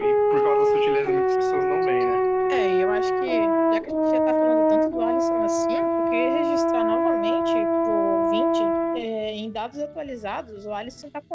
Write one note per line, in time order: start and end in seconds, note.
0.00 1.05 G#4
1.05 3.28 F#4
3.28 3.81 E4
3.87 4.91 D#4
4.91 9.02 E4